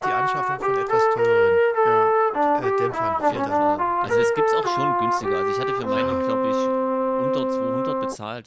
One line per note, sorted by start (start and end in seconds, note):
0.02 0.60 F#4
0.61 0.89 G4
0.89 1.17 A4
1.17 1.74 A#4
1.74 2.32 A4
2.34 2.62 D4
2.62 2.91 G4
2.92 3.20 E4
3.20 3.35 D4
3.36 3.49 C#4
3.49 3.78 D4
3.78 4.07 F4
4.09 4.35 A#4
4.35 4.64 A4
4.64 5.22 F4
5.23 5.81 G4
5.83 8.16 C4